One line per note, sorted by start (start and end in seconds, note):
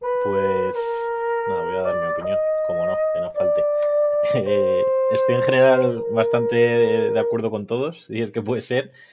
0.01 0.74 B4
0.74 1.84 A#4
1.84 2.21 D5
2.22 3.33 D#5
3.34 4.45 D5
4.45 5.94 C5
5.95 7.41 A#4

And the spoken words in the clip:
Pues nada, voy a dar mi opinión, como no, que no falte. Eh, estoy en general bastante de acuerdo con todos, y el que puede ser.